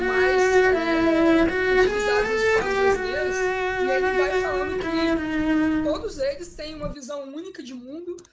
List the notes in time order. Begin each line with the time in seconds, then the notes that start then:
0.00 F#4
0.73 E4
1.48 F#4
1.86 G#4
2.23 A4
2.61 G4
2.95 F#4
4.82 E4
5.17 D#4